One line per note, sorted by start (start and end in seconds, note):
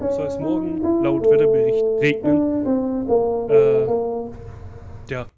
0.00 0.40 C#4
0.40 0.81 D#4
0.83 1.20 E4
1.20 2.22 A3
2.23 2.64 D4
2.65 3.06 C4
3.08 3.48 A#3
3.48 3.87 A3
3.87 4.28 A#3